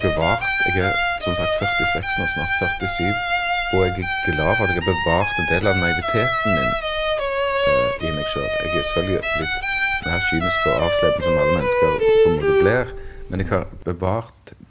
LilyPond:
\new Staff \with { instrumentName = "violin" } { \time 4/4 \tempo 4 = 150 dis''8 f''8 g''4 f''4 dis''4 | f''4 g''2 f''4~ | f''2 g''2 | ais''4 gis''4 fis''4 e''4~ |
e''4 dis''4 cis''2 | dis''2. e''8 fis''8 | g''4 fis''4 e''4 d''4 | c''4 b'4 a'4 g'4 | }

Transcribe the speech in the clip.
bevart Jeg er som sagt 46 nå, snart 47. Og jeg er glad for at jeg har bevart en del av naiviteten min uh, i meg sjøl. Jeg er selvfølgelig blitt mer kynisk og avslepen som alle mennesker på en måte blir. Men jeg har bevart